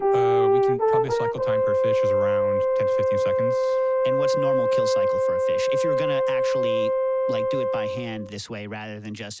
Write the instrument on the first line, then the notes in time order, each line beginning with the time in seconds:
horn
0.00 G4
0.79 A4
1.08 A#4
1.37 C5